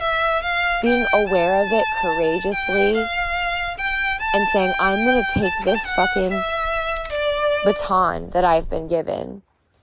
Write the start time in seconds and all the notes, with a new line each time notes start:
0.00 E5
0.42 F5
0.85 G5
1.26 A5
2.51 G5
2.94 F5
3.77 G5
4.19 A5
4.59 G5
5.42 A5
5.66 G5
5.75 A5
5.84 F#5
6.30 E5
7.10 D5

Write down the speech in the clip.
being aware of it courageously and saying, I'm going to take this fucking baton that I've been given